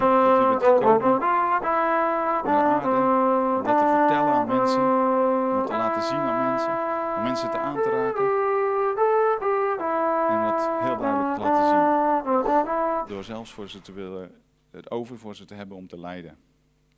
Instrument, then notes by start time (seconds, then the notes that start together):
trombone
0.00 C4
0.60 B3
0.82 A3
1.00 C4
1.20 F4
1.63 E4
2.46 D4
2.82 C4
3.65 D4
4.47 C4
5.71 E4
7.74 A4
8.15 G4
8.96 A4
9.41 G4
9.79 E4
11.00 C#4
11.43 D4
12.24 C4
12.46 D4
12.65 E4